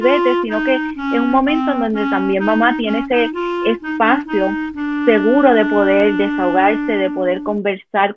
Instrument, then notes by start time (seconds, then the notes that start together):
clarinet
0.00 F4
0.47 D#4
0.94 C#4
1.43 C4
1.91 C#4
2.36 D#4
2.83 C#4
3.10 D#4
3.32 F4
3.79 D#4
3.99 D4
4.25 D#4
4.73 D4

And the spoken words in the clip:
vete, sino que es un momento en donde también mamá tiene ese espacio seguro de poder desahogarse, de poder conversar